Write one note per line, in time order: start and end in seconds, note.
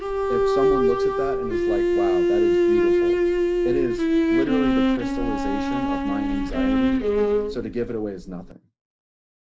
0.00 1.50 G4
1.50 3.98 F4
3.98 4.47 E4
4.47 4.97 C4
5.00 6.50 C#4
6.53 7.01 C4
7.01 7.51 G#3